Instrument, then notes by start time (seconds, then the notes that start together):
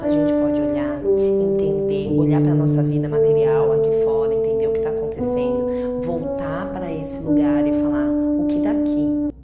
tuba
0.00 D4
1.02 G3
2.06 D3
3.10 A3
5.18 B3
6.20 C#4
7.26 D4